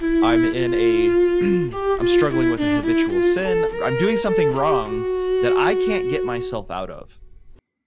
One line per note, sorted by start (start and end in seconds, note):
0.00 0.55 E4
0.55 1.69 F4
1.71 1.99 G4
1.99 2.28 F4
2.31 2.57 E4
2.57 2.83 D4
2.83 3.10 E4
3.10 3.38 F4
3.44 3.71 A4
3.71 4.25 A#4
4.25 4.54 A4
4.56 4.85 G4
4.85 6.57 F#4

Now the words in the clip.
I'm in a, I'm struggling with a habitual sin. I'm doing something wrong that I can't get myself out of.